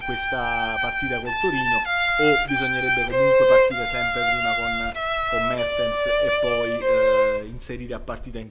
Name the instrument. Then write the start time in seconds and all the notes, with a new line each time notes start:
violin
0.00 G5
1.26 A5
1.85 F5
2.47 G5
3.11 C5
3.70 F5
4.94 E5
5.57 D5
6.80 C5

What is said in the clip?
questa partita col Torino o bisognerebbe comunque partire sempre prima con, con Mertens e poi eh, inserire a partita in